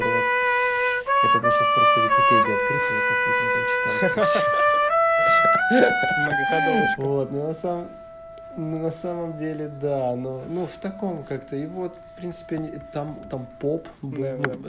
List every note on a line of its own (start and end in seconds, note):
0.00 1.04 B4
1.06 1.40 C#5
1.42 2.09 D5
2.09 2.44 C#5
2.44 4.19 B4
4.19 4.89 D5
4.89 5.58 E5
5.58 6.28 F#5
6.30 6.98 G5
6.98 13.93 E5